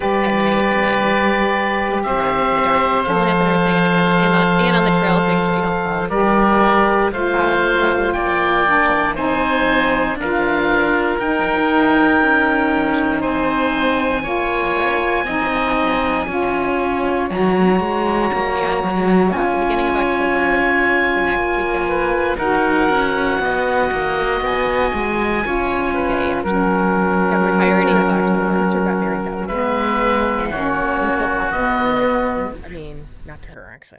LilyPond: <<
  \new Staff \with { instrumentName = "oboe" } { \time 4/4 \tempo 4 = 59 d''2 e''4 f''4~ | f''2 d''4 f''4 | g''4 gis''4 f''4 g''4~ | g''4 gis''2.~ |
gis''4 ais''2 gis''4~ | gis''2 fis''2 | gis''2 fis''2~ | fis''4 e''4 cis''4 dis''4 | }
  \new Staff \with { instrumentName = "oboe" } { \time 4/4 b'2 c''2~ | c''2 ais'4 c''4 | d''4 c''4 ais'2~ | ais'4 c''4 cis''4 dis''4 |
cis''1~ | cis''4. b'8 ais'4 dis''4~ | dis''4 cis''8 b'8 ais'2~ | ais'4 b'4 fis'2 | }
  \new Staff \with { instrumentName = "saxophone" } { \time 4/4 g'2. a'4~ | a'2 g'4 f'4~ | f'8 d'8 dis'4 f'4 dis'4~ | dis'2 f'4 dis'4 |
f'4 fis'2 f'4~ | f'2 fis'2~ | fis'4 f'4 cis'2~ | cis'4 b4 cis'4 b4 | }
  \new Staff \with { instrumentName = "cello" } { \time 4/4 g2 c'4 f4~ | f2 g4 a4 | ais4 c'4 d'4 dis'4 | cis'4 c'4 ais4 c'4 |
cis'4 fis8 gis8 ais8 fis8 cis'4~ | cis'4 ais4 dis'8 cis'8 b8 ais8 | b8 gis8 cis'4 fis2~ | fis4 gis4 ais4 b4 | }
>>